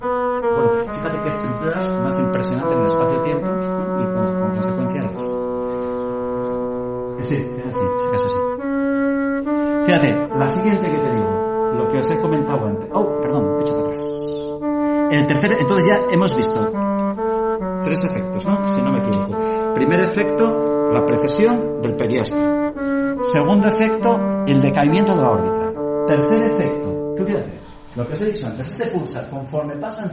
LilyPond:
\new Staff \with { instrumentName = "bassoon" } { \time 4/4 \tempo 4 = 70 b8 ais8 gis4 fis4 e4 | fis2 b,2~ | b,4 b4 cis'4 d'4 | a2. d4~ |
d4 d'4 b4 a8 g8 | a8 fis4 g4 a4 d8~ | d2 d'8 cis'8 b8 a8 | g4 a4 d2 | }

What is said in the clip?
¿De acuerdo? Fíjate qué estructuras más impresionantes en el espacio-tiempo, ¿no? Y como, como consecuencia los... Sí, así, en ese caso sí. Fíjate, la siguiente que te digo, lo que os he comentado antes. Oh, perdón, he hecho para atrás. El tercer, entonces ya hemos visto tres efectos, ¿no? Si no me equivoco. Primer efecto, la precesión del periastro. Segundo efecto, el decaimiento de la órbita. Tercer efecto, tú fíjate, lo que os he dicho antes, este pulsar, conforme pasa en